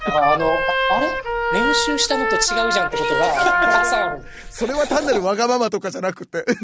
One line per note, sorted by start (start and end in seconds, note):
0.00 0.21 D#5
0.21 0.39 D5
0.39 1.22 C5
1.24 2.08 A#4
2.08 2.47 A4
2.47 2.89 F4
2.91 3.33 A#4
3.35 4.19 F4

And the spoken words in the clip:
だからあのあれ練習したのと違うじゃんってことが たくさんある。それは単なるわがままとかじゃなくて。